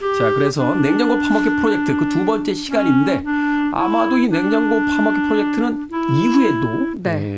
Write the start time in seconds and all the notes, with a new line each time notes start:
0.00 G4
0.55 D4
2.67 C#4
3.22 D4
3.75 E4
4.28 D4
5.89 E4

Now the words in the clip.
자, 그래서 냉장고 파먹기 프로젝트 그 두 번째 시간인데 아마도 이 냉장고 파먹기 프로젝트는 이후에도 네.